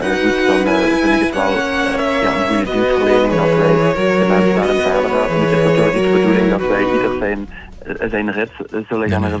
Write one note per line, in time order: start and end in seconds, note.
0.00 0.66 D#4
0.00 0.66 F#4
0.00 1.33 B4
0.00 0.65 F#5
0.65 1.31 E4
0.65 1.33 E4
0.65 1.31 G#5
1.32 2.65 A#3
1.32 2.64 C#4
1.32 2.65 C#5
1.32 1.97 F#5
1.97 2.63 E5
2.65 3.30 B3
2.65 3.28 F#4
2.65 3.94 B4
2.65 3.30 D#5
3.28 3.96 E3
3.28 3.94 G#4
3.28 4.62 C#5
3.94 4.62 F#3
3.94 5.27 F#4
3.94 4.60 A#4
4.62 5.28 B3
4.62 5.95 B4
4.62 4.93 D#5
4.93 6.58 C#5
5.27 5.92 E3
5.27 5.93 G#4
5.92 6.58 F#3
5.92 6.25 F#4
5.92 6.58 A#4
6.25 6.58 E4
6.58 7.26 B2
6.58 7.27 D#4
6.58 7.24 F#4
6.58 7.25 B4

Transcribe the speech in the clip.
goed, dan vind ik het wel ja, een goede dienstverlening dat wij de mensen daarin verder helpen. Nu, het is natuurlijk niet de bedoeling dat wij ieder zijn, eh, zijn rit eh, zullen gaan Nee, nee.